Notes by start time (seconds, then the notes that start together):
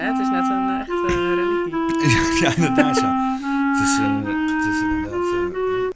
0.00 C4
0.87 F4
1.69 E4
2.57 C4
3.39 C#4
4.22 D#4
5.09 F4
5.50 F#4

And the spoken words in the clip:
Hè? Het is net een eh, echte religie. ja, inderdaad, ja. Het is, eh, het is inderdaad... eh, oh.